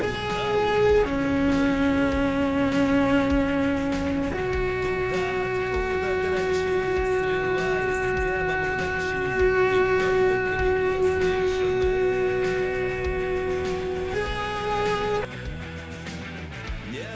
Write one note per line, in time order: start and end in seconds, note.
0.00 1.04 G#4
1.04 4.31 C#4
4.33 14.13 F#4
14.13 15.22 G#4